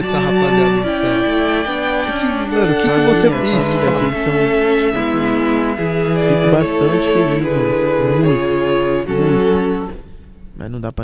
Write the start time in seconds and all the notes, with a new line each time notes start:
0.00 F#3 F#4 D5 A5
0.83 C#4 E4 G5
1.25 A3
1.65 B3 D4
2.08 C#4
2.48 D4 A4 F#5
3.29 G#3 B4 E5
4.11 A3 C#4 A4
4.94 G#3 B3 E4
5.77 E3 E4 G#4
6.15 D5
6.59 A3 A4 C#5
7.40 D3 G#4 B4
8.23 C#3 F4 C#5
9.05 F#3 C#4 F#4 A4